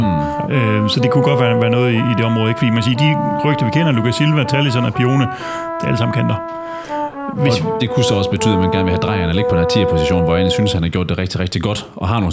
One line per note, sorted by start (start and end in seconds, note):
0.00 0.49 D4
0.49 0.96 C4
0.96 1.94 B3
1.96 2.94 E4
2.94 3.92 D4
3.92 4.42 E4
4.42 4.65 D4
4.65 4.90 E4
4.93 5.39 F#4
5.39 6.87 E4
6.87 7.12 D4
7.12 7.35 C#4
7.35 7.60 B3
7.62 7.85 A3
7.85 8.35 B3
8.35 9.32 A3
9.32 10.80 B3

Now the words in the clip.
Mm. Øh, så det kunne godt være, være noget i, i det område. Ikke? Fordi man siger, de rygter, vi kender, Lucas Silva, Talisson og Pione, det er alle sammen kanter. Hvis... Og det kunne så også betyde, at man gerne vil have drejerne ligge på den her 10'er-position, hvor jeg synes, han har gjort det rigtig, rigtig godt, og har nogle